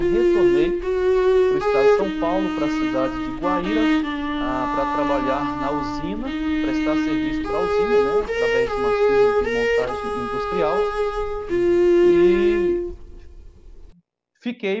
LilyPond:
\new Staff \with { instrumentName = "viola" } { \time 4/4 \tempo 4 = 149 f'2 fis'2 | gis'4 dis'2.~ | dis'8 d'8 dis'4 d'2~ | d'2.~ d'8 dis'8~ |
dis'2~ dis'8 gis'4.~ | gis'8 ais'4 gis'2 ais'8~ | ais'8 gis'2.~ gis'8~ | gis'8 f'2.~ f'8 | }